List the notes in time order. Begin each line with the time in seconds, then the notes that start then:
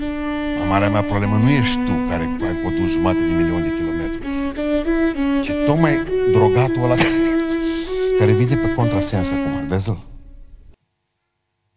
0.00 D4
1.22 B3
2.40 E4
4.23 C#4
4.56 D4
4.85 E4
5.15 C#4
5.47 D4
5.75 E4
6.07 F#4
6.66 E4
7.86 F#4
8.48 E4
8.80 D4
9.13 C#4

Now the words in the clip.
Marea mea problemă nu ești tu care ai condus jumate de milion de kilometri, ci tocmai drogatul ăla care, care vine pe contrasens acum. Vezi-l?